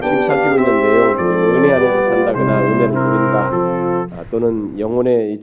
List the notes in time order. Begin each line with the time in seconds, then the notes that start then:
0.00 B3 D4 G4 G5
0.29 F5
0.57 C4 E5
1.17 F3 A4 D5
1.74 G3 B3 G4
2.06 F4
2.32 C3 G3 E4 C5
2.91 C4 A#4
3.50 F3 F4 A4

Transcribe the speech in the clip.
지금 살피고 있는 내용, 뭐 은혜 안에서 산다거나 은혜를 누린다, 아, 또는 영혼의